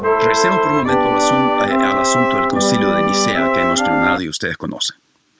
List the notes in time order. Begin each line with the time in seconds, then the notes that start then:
0.00 A3 E4 A4 C5
0.83 B3 D4 G4 D5
1.69 C4 E5
2.53 G3 B3 D5
3.34 C4 E5
3.76 D4 F5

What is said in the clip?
Recemos por un momento al asunto, eh, al asunto del concilio de Nicea que hemos mencionado y ustedes conocen.